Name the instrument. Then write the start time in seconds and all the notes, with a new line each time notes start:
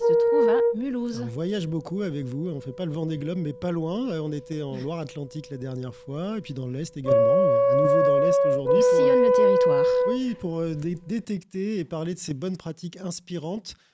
horn
0.00 A#4
0.77 B4
7.04 C#5
8.65 B4